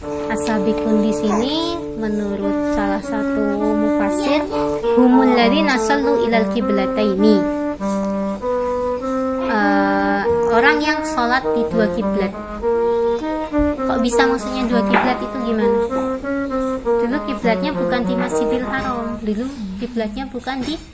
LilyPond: \new Staff \with { instrumentName = "bassoon" } { \time 4/4 \tempo 4 = 100 d1 | d'4 cis'4 d'4. d8 | ais8 a8 g8 a8 ais8 g8 c'4 | d'4 g4 b4 c'4 |
d'4 ais4 dis'4 dis8 f8 | g8 gis8 ais4 dis'8 d'8 c'8 ais8 | gis8 g8 gis4 ais8 c'8 cis'8 c'8 | ais8 gis8 fis8 f8 fis8 dis8 gis4 | }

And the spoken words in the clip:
Asabikun di sini menurut salah satu mufasir humul ladzina sallu ilal kiblataini. Uh, orang yang sholat di dua kiblat. Kok bisa maksudnya dua kiblat itu gimana? Dulu kiblatnya bukan di Masjidil Haram, dulu kiblatnya bukan di